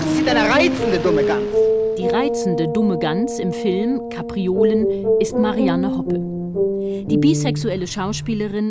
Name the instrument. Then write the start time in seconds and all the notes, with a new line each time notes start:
tuba
0.00 D#4
0.28 D4
0.53 C4
0.79 A#3
1.03 G#3
1.51 A3
2.01 A#3
4.55 A3
4.80 G3
5.03 A3
5.32 B3
5.57 C4
6.05 F3
6.54 G3
7.07 D3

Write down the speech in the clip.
Sie sind eine reizende dumme Gans. Die reizende dumme Gans im Film Kapriolen ist Marianne Hoppe. Die bisexuelle Schauspielerin